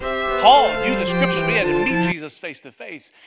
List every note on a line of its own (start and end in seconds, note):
0.00 0.27 C4
0.00 0.54 G4
0.00 2.12 C5
0.00 0.50 E5
0.28 0.53 B3
0.50 0.80 A3
0.50 1.06 A4
0.50 1.03 F5
0.82 1.05 G3
1.05 1.32 F3
1.05 1.60 G4
1.05 1.62 G5
1.34 1.60 E3
1.60 1.87 D3
1.60 1.87 F4
1.60 2.12 A5
1.87 2.12 F3
1.87 2.12 E4